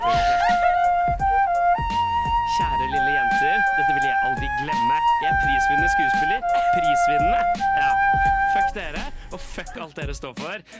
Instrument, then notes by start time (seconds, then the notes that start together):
flute
0.00 F5
1.19 G5
1.46 F5
1.74 A#5
2.90 G5
4.35 G#5
4.67 A#5
5.22 G5
6.41 F5
7.58 G5